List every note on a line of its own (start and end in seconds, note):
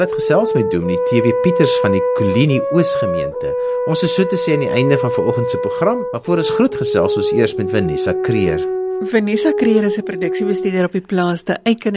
0.00 0.81 A4
0.81 2.47 B4
2.47 3.31 C#5
3.32 6.23 B4
6.24 6.66 A4
6.67 7.48 G#4
7.48 9.15 F#4
9.16 9.99 G#4
10.00 10.83 F#4